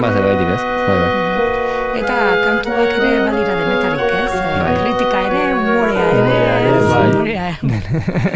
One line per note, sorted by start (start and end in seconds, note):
0.00 1.32 B3
0.00 1.99 F#4
0.00 2.66 B4
0.00 2.00 D#5
1.35 2.00 A#3
1.99 2.66 G#3
1.99 2.64 G#4
1.99 2.64 F5
2.64 2.98 A#3
2.64 3.29 A#4
2.64 2.98 C#5
2.64 3.30 F#5
2.98 3.33 C4
2.98 3.29 D#5
3.29 3.65 C#4
3.29 3.95 G#4
3.29 4.94 C#5
3.29 3.97 F5
3.65 3.98 B3
3.97 4.31 A#3
3.97 5.79 F#4
3.97 4.30 F#5
4.31 4.64 F#3
4.31 4.64 F5
4.64 5.29 B3
4.64 5.28 D#5
4.94 5.60 B4
5.28 5.95 F#3
5.28 5.94 C#5
5.63 6.27 A#4
5.79 5.95 E4
5.94 6.62 G#3
5.94 7.29 D#4
5.94 6.60 B4
6.27 6.93 G#4
6.60 7.28 D#3
6.60 7.26 A#4
6.94 7.27 G4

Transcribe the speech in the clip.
ba zerbaitik ez? Bai, bai. Eta kantuak ere badira denetarik, ez? E, Bai. Kritika ere, umorea ere, Umorea ere, ez? bai. Umorea